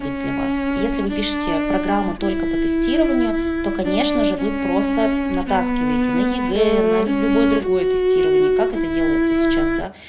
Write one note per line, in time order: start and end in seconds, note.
0.00 1.09 C#4
1.09 2.18 D4
2.20 3.83 E4
3.83 4.37 D4
4.37 5.46 C#4
5.46 6.55 B3
6.55 7.06 A3
7.06 7.61 C#4
7.61 8.70 F#4
8.73 9.82 E4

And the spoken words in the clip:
быть для вас. Если вы пишете программу только по тестированию, то, конечно же, вы просто натаскиваете на ЕГЭ, на любое другое тестирование, как это делается сейчас, да,